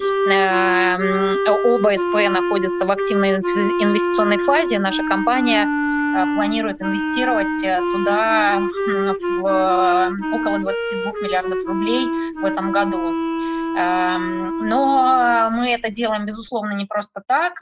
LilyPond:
\new Staff \with { instrumentName = "clarinet" } { \time 4/4 \tempo 4 = 124 g'4 f'4 g'2 | f'2 g'4 f'4~ | f'2 dis'4 d'4~ | d'2 dis'2 |
f'4 dis'8 f'8 g'4 f'8 dis'8 | f'4 dis'4 ais'4 gis'8 fis'8 | e'4. dis'8 e'2~ | e'1 | }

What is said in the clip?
оба СП находятся в активной инвестиционной фазе. Наша компания э, планирует инвестировать э, туда в около 22 миллиардов рублей в этом году. Эм, но мы это делаем, безусловно, не просто так.